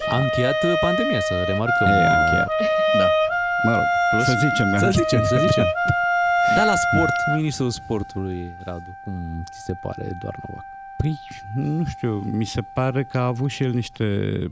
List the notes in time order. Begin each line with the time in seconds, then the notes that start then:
0.00 D#5
1.65 F5
2.47 D#5
3.28 F5
4.93 D#5
5.74 F5
7.38 G5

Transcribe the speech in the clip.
a încheiat uh, pandemia, să remarcăm. E, uh, a încheiat. Da. Mă rog, Plus- să zicem. că a Să încheiat. zicem, să zicem. Da, la sport, ministrul sportului, Radu, cum ți se pare Eduard Novac? Păi, nu știu, mi se pare că a avut și el niște